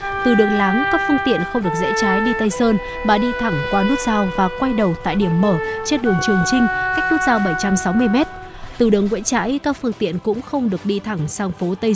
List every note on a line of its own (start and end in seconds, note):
0.00 1.62 G4
1.62 2.46 A4
2.49 5.19 B4
5.19 6.03 A4
6.03 8.53 F#4